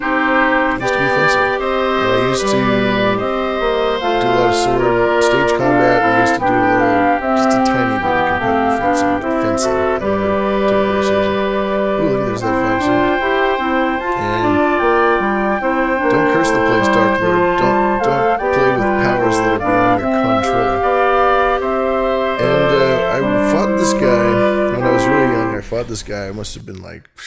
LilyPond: <<
  \new Staff \with { instrumentName = "flute" } { \time 4/4 \tempo 4 = 75 c''4 g''4 dis''4 d''4 | dis''4 f''4 d''4 f''4 | g''8 f''8 e''8 g''4 f''4 e''8~ | e''8 d''2. g''8~ |
g''4. a''4 g''4.~ | g''4. a''4 f''8 g''4~ | g''8 f''8 e''8 f''4. e''4 | d''8 e''8 d''8 c''8 d''4 c''4 | }
  \new Staff \with { instrumentName = "oboe" } { \time 4/4 g'4 d''4 c''4 b'4 | c''2 ais'4 a'4 | g'1 | a'8 b'2. c''8~ |
c''2 d''4. c''8~ | c''2. d''8 b'8 | c''8 d''8 e''4 d''4 c''4~ | c''2 b'4 g'4 | }
  \new Staff \with { instrumentName = "clarinet" } { \time 4/4 dis'4 g'2.~ | g'4 f'2~ f'8 e'8 | d'4 c'4 b8 c'8 d'8 e'8 | fis'8 g'2. e'8 |
f'8 g'8 e'8 f'2 e'8 | d'8 e'4 f'4 a'8 g'8 f'8 | e'8 d'8 c'8 g'2~ g'8 | a'4 d'8 e'8 f'4 e'4 | }
  \new Staff \with { instrumentName = "bassoon" } { \time 4/4 c'4 b4 c'4 g4 | c'8 ais8 a4 ais4 d'8 c'8 | b4 c'4 e8 a8 b8 c'8~ | c'8 g2. c'8 |
d'8 e'8 c'8 f'8 d'8 ais8 g8 c'8 | ais8 a8 g8 f8 g8 a8 b8 g8 | a8 b8 c'4 b4 c'4 | f4 g2 c4 | }
>>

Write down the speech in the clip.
I used to be a fencer, and I used to do a lot of sword stage combat, and I used to do a little, just a tiny bit of competitive fencing, but of fencing. I never took it very seriously. Ooh, look at there's that five swords, and don't curse the place, Dark Lord. Don't don't play with powers that are beyond your control. And uh, I fought this guy when I was really young. I fought this guy. I must have been like